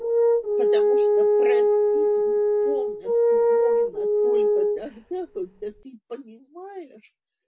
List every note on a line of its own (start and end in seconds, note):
0.00 0.43 A#4
0.43 3.04 G#4
3.04 3.92 A#4
3.93 4.81 G#4